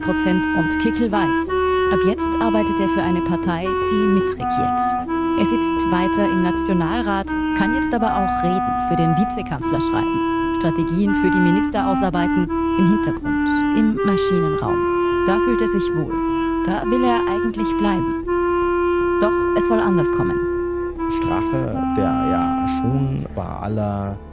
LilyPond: \new Staff \with { instrumentName = "clarinet" } { \time 4/4 \tempo 4 = 83 dis'4. e'8 fis'4 e'4~ | e'4 fis'4 b4 e'4~ | e'2 dis'4 b4~ | b4~ b16 e'2 d'8.~ |
d'16 c'8 d'8 e'4 d'4 g'8.~ | g'16 f'2 e'4 f'8.~ | f'16 e'4 f'2~ f'8.~ | f'4 e'4 c'2 | }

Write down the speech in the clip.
Prozent und Kickel weiß. Ab jetzt arbeitet er für eine Partei, die mitregiert. Er sitzt weiter im Nationalrat, kann jetzt aber auch Reden für den Vizekanzler schreiben, Strategien für die Minister ausarbeiten, im Hintergrund, im Maschinenraum. Da fühlt er sich wohl. Da will er eigentlich bleiben. Doch es soll anders kommen. Strache, der ja schon bei aller